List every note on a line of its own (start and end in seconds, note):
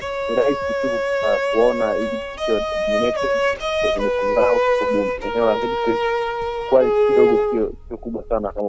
0.00 2.37 C#5
2.37 3.16 D#5
3.16 3.56 C#5
3.60 3.98 D#5
3.98 5.18 B4
5.20 6.78 A#4
6.78 7.58 G#4